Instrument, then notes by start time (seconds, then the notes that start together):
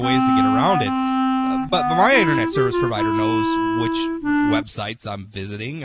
clarinet
0.01 C4
0.65 B3
0.84 C4
1.69 B3
2.11 E4
2.52 G4
2.70 F4
2.95 E4
4.21 D4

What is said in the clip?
ways to get around it. Uh, but, but my internet service provider knows which websites I'm visiting.